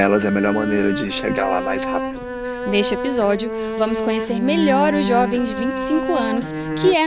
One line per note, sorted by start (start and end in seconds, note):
0.00 1.07 D4
1.08 2.14 C4
2.14 3.21 B3
3.22 4.27 A3
4.27 5.34 G3
5.36 6.41 C4
6.41 6.94 D#3